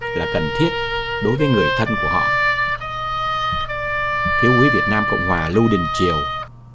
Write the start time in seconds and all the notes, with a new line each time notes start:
0.01 A#4
1.38 C5
1.85 D5
2.79 D#5
3.68 D5
5.53 D#5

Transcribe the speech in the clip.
là cần thiết Đối với người thân của họ. Thiếu úy Việt Nam Cộng Hòa Lưu Đình Triều.